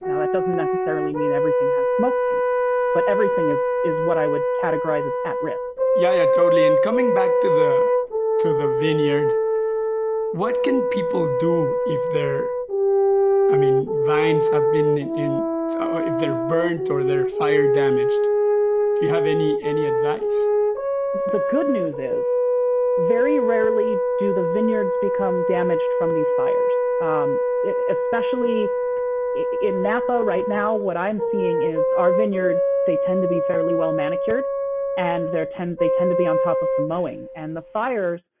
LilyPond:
\new Staff \with { instrumentName = "horn" } { \time 4/4 \tempo 4 = 52 fis'4 b'2.~ | b'4 c''4 b'4 a'4~ | a'4 b'2 g'4 | a'4 e'4. fis'8 gis'4~ |
gis'4 a'8 gis'8 cis''4 b'4~ | b'1~ | b'2. ais'8 c''8 | cis''2. c''4 | }